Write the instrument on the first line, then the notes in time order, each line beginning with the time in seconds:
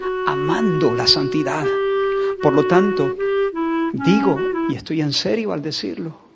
clarinet
0.00 F#4
1.60 G4
2.36 F#4
3.16 G4
3.52 E4
3.96 C#4
4.34 F#4
4.53 E4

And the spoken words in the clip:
amando la santidad. Por lo tanto, digo, y estoy en serio al decirlo,